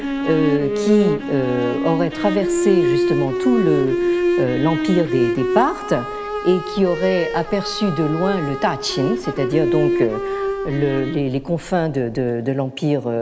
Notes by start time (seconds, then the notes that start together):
0.00 C#4
0.58 G#3
1.20 C#4
2.11 D#4
2.39 F4
3.28 F#4
3.88 F4
4.46 D#4
5.07 F4
5.36 F#4
5.64 G#4
6.85 A#4
7.44 G#4
8.88 F#4
9.23 G#4
9.36 F#4
9.51 F4
10.09 G4
10.68 D#4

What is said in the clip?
euh, qui euh, aurait traversé justement tout l'empire des, Parthes et qui aurait aperçu de loin le Tachin, c'est-à-dire donc les, confins de, l'empire